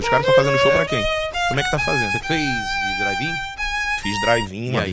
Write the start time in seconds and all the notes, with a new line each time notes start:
0.01 A#4
0.23 C5
0.42 C#5
0.87 D#5
1.33 F5
1.57 F#5
1.77 G#5
2.23 G5
3.57 G#5
4.02 A#5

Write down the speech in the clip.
Os caras estão fazendo show É. pra quem? Como é que tá fazendo? Você fez de drive-in? Fiz drive-in uma aí?